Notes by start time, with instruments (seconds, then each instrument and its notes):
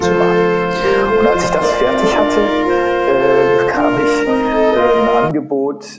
0.00 tuba F3, trombone F4, viola A4, clarinet C5
0.80 tuba G3, viola A#4
1.06 tuba A3, viola C5
1.33 tuba F3
1.60 tuba A#3, clarinet D5
1.85 tuba C4, viola A#4
1.99 viola A4
2.13 tuba D4, viola A#4
2.41 tuba D#4
2.64 tuba F4, clarinet C5
3.19 viola A4
3.73 tuba D4, viola A#4, clarinet A#4
4.25 tuba C4, trombone D#4, clarinet D#5
4.52 viola A4
4.77 tuba A#3, trombone F4, viola A#4